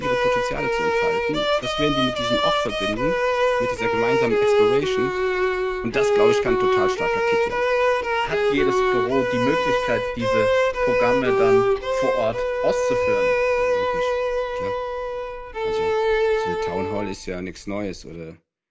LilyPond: \new Staff \with { instrumentName = "violin" } { \time 4/4 \tempo 4 = 112 b'4 ais'4. d''8 dis''4 | d''4 dis''8 b'4. ais'4 | gis'4 fis'2 gis'4 | fis'4 ais'4 b'4 ais'8 gis'8 |
fis'4 b'2 c''4 | b'4 g'4 c''4 b'4~ | b'1~ | b'4 a'2. | }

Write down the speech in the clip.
ihre Potenziale zu entfalten. Das werden die mit diesem Ort verbinden, mit dieser gemeinsamen Exploration. Und das, glaube ich, kann ein total starker Kit werden. Hat jedes Büro die Möglichkeit, diese Programme dann vor Ort auszuführen? Ja, logisch, klar. Also, so eine Town Hall ist ja nichts Neues oder